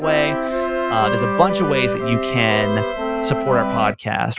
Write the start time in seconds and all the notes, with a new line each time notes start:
0.00 C4 E4 G4 E5
0.50 F4 C5
0.98 G3 G4 D5
1.47 B4
1.98 C4 C5 E5
2.45 B3
2.95 A3 C4
3.45 G3 B4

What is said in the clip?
way. Uh, there's a bunch of ways that you can support our podcast